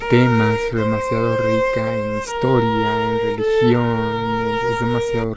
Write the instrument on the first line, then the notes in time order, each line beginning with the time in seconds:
violin
0.00 A#4
0.77 C5
2.26 A#4
3.38 A4
3.74 A#4